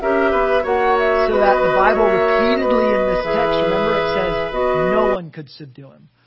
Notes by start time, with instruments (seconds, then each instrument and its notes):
0.00 bassoon C#4, clarinet G4, oboe A#4, flute E5
0.31 bassoon B3, oboe B4
0.62 bassoon A#3, clarinet F#4, oboe C#5, flute F#5
0.98 flute E5
1.30 bassoon B3, oboe B4, flute D#5
1.92 bassoon A#3, oboe C#5, flute E5
2.57 bassoon B3, oboe B4, flute D#5
3.23 bassoon E3, clarinet G#4, flute E5
4.51 bassoon B3, clarinet F#4, flute D#5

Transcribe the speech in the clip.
So that the Bible repeatedly in this text, remember it says, no one could subdue him.